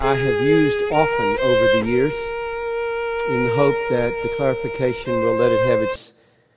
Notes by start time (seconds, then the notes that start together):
0.01 G#4
0.92 A#4
1.37 C5
1.84 A#4
5.05 C5